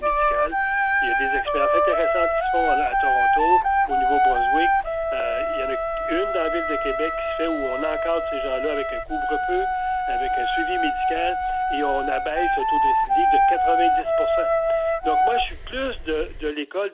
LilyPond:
\new Staff \with { instrumentName = "flute" } { \time 4/4 \tempo 4 = 124 d''4 g''2 d''4 | e''4 fis''4 g''4 a''8 g''8 | fis''4 g''4 e''2~ | e''1~ |
e''2~ e''8. fis''4~ fis''16~ | fis''1~ | fis''4. g''8 a''4 g''4 | fis''4 e''2 fis''4 | }